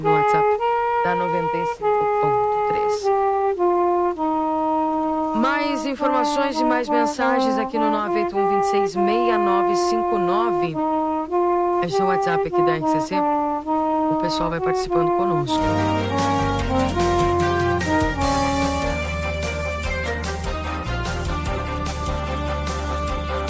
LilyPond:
\new Staff \with { instrumentName = "saxophone" } { \time 4/4 \tempo 4 = 101 gis'4 ais'2 gis'4~ | gis'4 g'4 f'4 dis'4~ | dis'2 d'4 dis'8 d'8 | c'4 d'8 f'8 g'4 f'4~ |
f'2 dis'4 f'4 | g'4 f'8 dis'8 d'4 dis'4~ | dis'8 fis'8 f'4 dis'4 cis'4 | c'8 f'4. dis'8 cis'4. | }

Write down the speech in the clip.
no WhatsApp da 95.3. Mais informações e mais mensagens aqui no 981 26 6959. Esse é o WhatsApp aqui da RCC. O pessoal vai participando conosco.